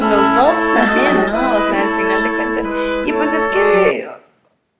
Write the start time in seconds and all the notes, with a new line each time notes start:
0.00 A2 C#4 E4 A4
0.42 A3 E4 A4 C#5
0.86 G#3 F#4 D#5
1.08 F#3
1.29 G#3 E4 B4 E5
1.54 D#5
1.73 A3 A4 C#5
2.62 G#3 B4
3.05 A3 A4
3.11 C#5
3.49 G#3 F#4 D5
3.72 F#3